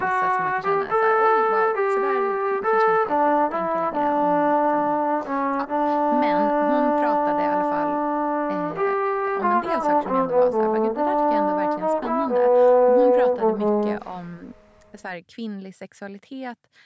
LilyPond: \new Staff \with { instrumentName = "trombone" } { \time 4/4 \tempo 4 = 137 fis'4. g'8 a'2 | g'2 a'4 d'4 | e'4 d'2. | cis'4 d'2.~ |
d'1 | g'4. f'8 e'8 d'8 c'8 b8 | a4 d'2 dis'8 e'8 | b2~ b8 a8 gis4 | }